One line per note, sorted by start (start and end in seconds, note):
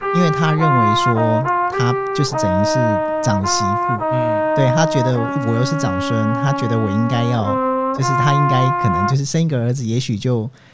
0.01 0.58 G4
0.59 1.16 F4
1.16 1.44 D#4
1.44 1.72 F4
1.72 2.29 G4
2.32 3.43 D#4
3.43 3.99 F4
3.99 5.13 D#4
5.14 7.42 C#4
7.42 7.99 C4
8.00 9.14 F4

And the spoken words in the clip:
因为她认为说她就是等于是长媳妇，嗯。对她觉得我又是长孙，她觉得我应该要就是他应该可能就是生一个儿子，也许就